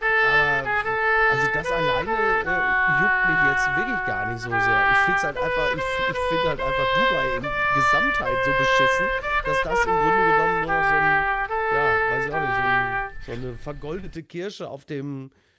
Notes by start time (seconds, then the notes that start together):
0.01 A4
0.64 G#4
0.83 A4
1.63 B4
2.06 A4
2.45 F#4
4.50 G4
5.35 B4
5.76 C5
6.13 B4
6.58 C5
7.42 D5
8.24 C5
9.21 D5
9.43 C5
9.69 A#4
9.86 A4
10.67 G4
11.48 A4
12.31 G4